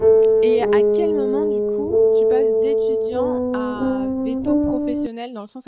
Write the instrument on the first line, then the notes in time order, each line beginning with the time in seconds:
tuba
0.00 A3
0.60 G#3
1.89 A3
3.13 B3
3.79 C4
4.45 D4